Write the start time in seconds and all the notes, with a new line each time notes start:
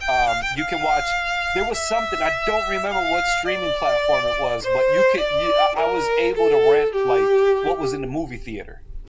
0.00 G5
0.27 F5
0.42 G5
0.57 F5
1.73 E5
2.90 F5
3.45 D5
4.63 C5
5.17 D5
5.76 A#4
6.35 A4
6.92 G4